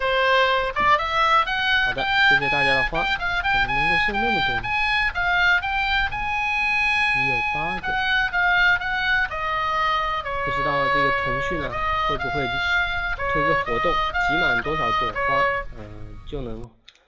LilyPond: \new Staff \with { instrumentName = "oboe" } { \time 4/4 \tempo 4 = 123 c''4. d''8 e''4 fis''4 | g''4 gis''4 g''8 f''8 g''8 gis''8~ | gis''8 g''4 gis''4 f''4 g''8~ | g''8 gis''2.~ gis''8 |
fis''4 f''4 fis''4 dis''4~ | dis''4 cis''2. | dis''4 f''2 cis''4 | dis''4 f''4 dis''4 cis''4 | }